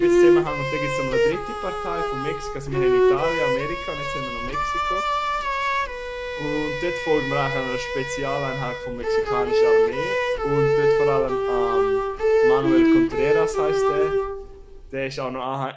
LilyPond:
\new Staff \with { instrumentName = "viola" } { \time 4/4 \tempo 4 = 133 f'4 c''4. ais'8 gis'4~ | gis'2 fis'4 b'4 | cis''2 d''2 | cis''4 b'2.~ |
b'1 | a'8 gis'8 a'4 b'4 a'4~ | a'4 g'2 a'4 | e'4 a'4 g'2 | }